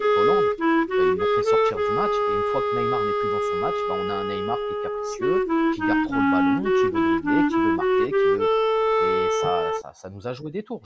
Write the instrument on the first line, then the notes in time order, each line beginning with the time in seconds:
clarinet
0.00 G#4
0.57 E4
0.87 F#4
1.16 G#4
1.43 A4
1.73 G#4
5.19 F#4
5.46 E4
5.77 D#4
6.07 C#4
6.61 F#4
6.91 E4
7.22 D4
7.49 E4
7.77 F#4
8.09 G4
8.37 A4